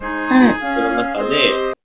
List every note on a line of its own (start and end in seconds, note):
0.00 0.58 G#3
0.00 0.60 D#4
0.00 1.17 G#4
0.00 0.57 C5
0.60 1.17 C#4
0.60 1.16 C#4
0.60 1.17 F5
1.16 1.74 C4
1.16 1.45 G#4
1.16 1.74 C5
1.16 1.74 D#5
1.45 1.74 G4